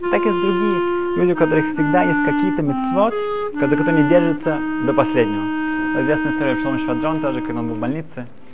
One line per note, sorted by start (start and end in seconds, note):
0.00 1.32 F4
1.32 1.73 D#4
1.73 2.61 D4
2.62 3.06 C4
3.07 3.51 G#4
3.51 4.40 D4
4.40 7.93 D#4